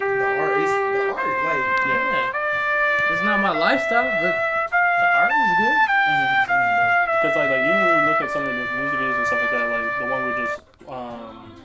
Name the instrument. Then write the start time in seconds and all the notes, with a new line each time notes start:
trumpet
0.00 G4
1.17 C5
2.32 D5
3.52 E5
4.71 F5
5.29 A5
5.88 G5
6.48 F5
7.06 E5
8.21 D5